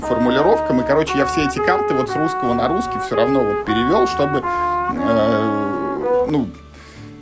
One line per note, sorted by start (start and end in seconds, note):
0.02 1.06 D#4
1.07 1.56 F#4
1.56 2.08 G#4
2.08 3.12 F#4
3.12 3.64 G#4
3.67 4.42 F#4
4.42 4.94 F4
4.95 6.00 C#4
6.01 6.28 B3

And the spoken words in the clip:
формулировкам, и, короче, я все эти карты вот с русского на русский все равно вот перевел, чтобы, э, ну,